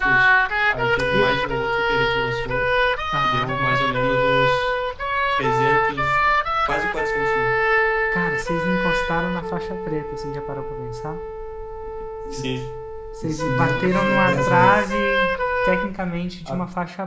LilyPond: \new Staff \with { instrumentName = "oboe" } { \time 4/4 \tempo 4 = 121 fis'4 gis'8 ais'8 b'4 ais'4~ | ais'4 b'4 dis''4 cis''4 | b'2 cis''4 a'4 | d''4 e''8 gis'8 a'2~ |
a'4 b'2 a'4~ | a'1~ | a'2. b'4 | c''4 b'4 c''4 b'4 | }